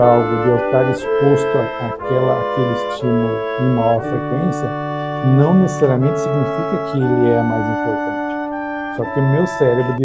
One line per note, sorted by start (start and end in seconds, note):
0.00 1.00 D4
0.00 0.49 F4
0.00 0.50 A4
0.49 0.99 G4
0.49 0.97 B4
0.97 1.99 A3
0.97 1.99 E4
0.97 2.00 A4
0.97 1.97 C5
1.99 2.98 G#3
1.99 2.99 F4
1.99 2.99 B4
1.99 2.99 D5
2.98 3.98 A3
2.98 3.97 E4
2.98 9.98 A4
2.98 3.99 C#5
3.97 6.00 D3
3.97 5.97 F#4
3.97 5.99 D5
5.99 7.00 A3
5.99 7.00 C#4
5.99 6.98 E5
6.98 9.00 D4
6.98 9.01 D4
6.98 8.48 F#5
8.49 8.99 G5
9.00 9.98 C#4
9.00 9.98 E4
9.00 9.98 A5